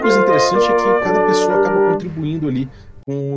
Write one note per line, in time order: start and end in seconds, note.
0.00 0.50 A3
0.00 1.01 F4
0.00 0.54 C5
0.00 0.28 F5
0.28 0.53 D#5
0.52 1.02 A#3
0.52 1.04 A#4
0.52 1.49 D5
1.03 1.52 F#3
1.03 2.02 D4
1.03 1.53 A4
1.49 2.01 G3
1.49 2.03 G4
1.49 1.98 A#4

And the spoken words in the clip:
coisa interessante é que cada pessoa acaba contribuindo ali com